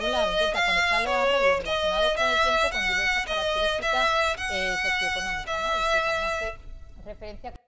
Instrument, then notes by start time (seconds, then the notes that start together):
violin
0.00 D#5
0.54 F5
1.06 C#5
1.65 D#5
2.16 E5
2.71 F#5
3.26 D#5
3.82 E5
4.37 F#5
5.46 E5